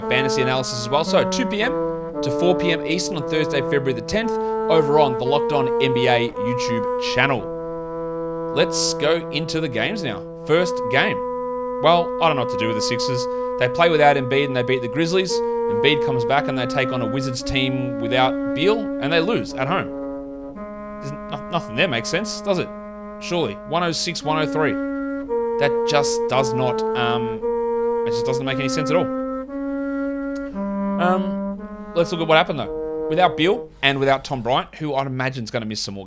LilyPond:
\new Staff \with { instrumentName = "bassoon" } { \time 4/4 \tempo 4 = 57 a8 gis8 fis8 e8 d4 e4 | a4 ais4 b4 e4~ | e2 b2~ | b2~ b8 ais4 c'8~ |
c'8 cis'2 cis4 gis8~ | gis2. cis'4 | ais4 a4 ais4 c'4 | cis'4 g4 gis4 dis4 | }